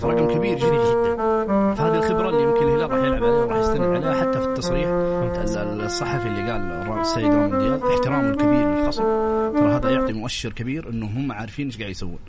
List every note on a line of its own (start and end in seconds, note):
0.01 0.58 A#2
0.59 1.16 A#3
1.16 1.45 A3
1.46 1.75 G3
1.75 2.29 A3
2.29 2.87 A#3
2.87 3.16 C4
3.19 3.47 A#3
3.47 3.76 A3
3.76 4.01 F3
4.01 4.59 C4
4.62 5.76 F3
5.76 6.92 F4
6.93 7.21 E4
7.21 7.49 D4
7.49 7.78 C4
7.80 8.06 B3
8.06 8.35 C#4
8.35 8.93 D4
8.95 9.51 A3
9.51 9.80 D4
9.81 10.10 C4